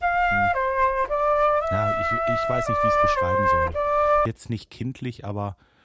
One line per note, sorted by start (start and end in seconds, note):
0.01 0.54 F5
0.54 1.07 C5
1.08 1.60 D5
1.60 2.65 E5
2.65 3.15 D5
3.15 3.69 C5
3.74 4.26 D5